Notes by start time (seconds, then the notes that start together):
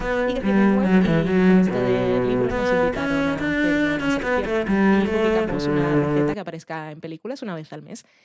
0.00 B3
0.43 G3
0.84 F#3
1.06 E3
1.25 F#3
1.70 B2
2.49 B3
2.95 C#4
3.38 D4
3.99 C#4
4.22 B3
4.45 A3
4.67 G3
5.05 A3
5.50 D3